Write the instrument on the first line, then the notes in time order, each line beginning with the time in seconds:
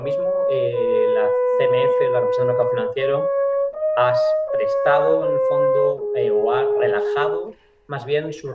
horn
0.00 C#5
0.72 B4
2.97 C#5
3.73 D#5
4.47 C#5
5.21 C5
5.97 G#4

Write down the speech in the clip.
mismo. la CMF, la Comisión de Mercado Financiero, has prestado en el fondo o ha relajado más bien sus